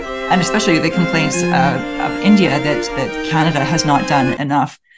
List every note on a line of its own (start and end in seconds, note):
0.00 0.89 C4
0.00 0.90 G4
0.00 2.20 C5
0.00 0.87 E5
0.90 1.11 G#3
0.90 1.34 C4
0.90 1.32 F5
1.11 1.32 G3
1.32 1.77 F3
1.32 1.55 F4
1.32 1.54 G#5
1.56 1.77 D#4
1.56 1.74 G5
1.74 2.39 A#3
1.74 2.42 D4
1.74 3.04 F5
2.20 3.50 A#4
2.39 2.61 C4
2.39 2.64 D#4
2.64 2.87 D4
2.64 2.86 F4
2.87 3.05 A#3
2.87 3.07 D4
3.05 3.27 D#4
3.05 4.16 D#4
3.05 3.92 G5
3.29 3.51 D4
3.52 3.73 C4
3.52 4.37 C5
3.76 3.94 A#3
3.92 4.15 C4
3.92 4.35 G#5
4.15 4.37 D4
4.15 4.37 F4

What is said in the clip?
and especially the complaints uh, of India that that Canada has not done enough